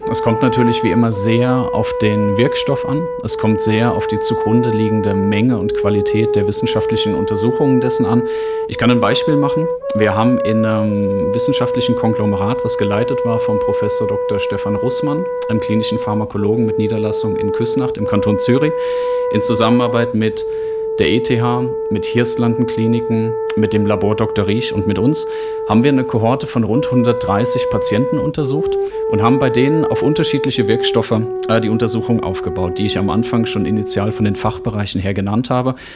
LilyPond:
\new Staff \with { instrumentName = "horn" } { \time 4/4 \tempo 4 = 55 a'4 b'2 a'4~ | a'4 gis'4 a'2 | b'4 cis''4 b'2~ | b'2. a'4~ |
a'8 b'2 a'4.~ | a'1~ | a'8 b'4. g'8 a'4. | g'8 fis'2.~ fis'8 | }